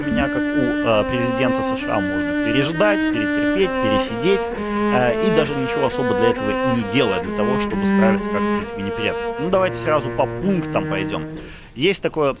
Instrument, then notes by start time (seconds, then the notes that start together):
cello
0.00 D4
0.90 C4
1.79 D4
2.71 D#4
3.14 D4
3.62 C4
4.06 A#3
4.57 G#3
5.01 A3
5.47 A#3
5.90 B3
6.36 C4
6.79 A#3
7.25 G#3
7.72 G3
8.17 G#3
8.62 A#3
9.52 A#2
10.45 D#3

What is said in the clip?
меня, как у э, президента США, можно переждать, перетерпеть, пересидеть, э, и даже ничего особо для этого и не делая, для того, чтобы справиться как-то с этими неприятностями. Ну, давайте сразу по пунктам пойдем. Есть такое